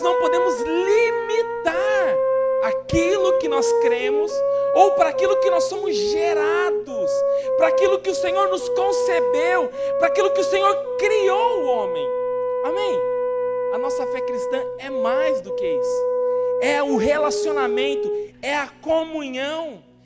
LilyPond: \new Staff \with { instrumentName = "horn" } { \time 4/4 \tempo 4 = 105 b'4 ais'2 c''4~ | c''4 cis''8 c''8 ais'4 gis'8 cis''8~ | cis''4 c''4 gis'2 | cis''4 c''4 cis''4 b'4~ |
b'4 cis''2 b'4~ | b'1~ | b'2 c''4 b'4~ | b'4. a'8 gis'2 | }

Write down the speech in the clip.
não podemos limitar aquilo que nós cremos, ou para aquilo que nós somos gerados, para aquilo que o Senhor nos concebeu, para aquilo que o Senhor criou o homem. Amém? a nossa fé cristã é mais do que isso. É o relacionamento, é a comunhão.